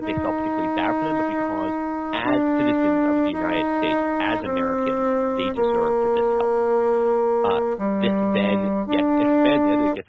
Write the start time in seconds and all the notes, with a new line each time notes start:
0.00 D#4
2.24 D4
3.32 D#4
4.43 C4
5.55 A#3
7.78 G3
8.86 D4